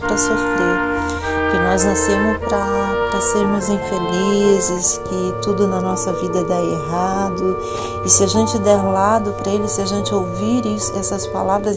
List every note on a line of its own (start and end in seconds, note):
0.00 1.19 A#3
0.00 1.21 D4
0.00 1.21 F4
0.00 1.79 A#4
1.20 2.39 D#3
1.20 2.37 D#4
1.20 1.78 G4
1.78 2.38 A4
1.78 2.39 C5
2.37 3.59 A#3
2.37 11.66 F4
2.37 3.61 A#4
2.37 3.58 D5
3.58 4.79 A3
3.58 4.78 C5
3.58 4.83 C5
4.79 11.66 A#3
4.79 11.66 A#4
4.79 11.66 D5